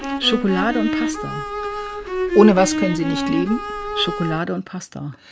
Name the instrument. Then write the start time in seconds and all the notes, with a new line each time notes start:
viola
0.00 C#4
0.22 B3
0.47 C#4
0.68 D#4
1.13 G#4
2.06 F#4
2.29 F4
2.57 D#4
2.99 C#4
3.46 G#4